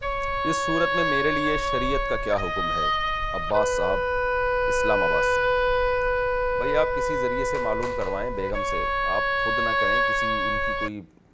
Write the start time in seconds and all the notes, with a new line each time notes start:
0.01 C#5
2.36 D#5
3.53 B4
8.53 C#5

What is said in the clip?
اس صورت میں میرے لیے شریعت کا کیا حکم ہے عباس صاحب اسلام آباد سے بھائی آپ کسی ذریعے سے معلوم کروائیں بیگم سے آپ خود نہ کریں کسی ان کی کوئی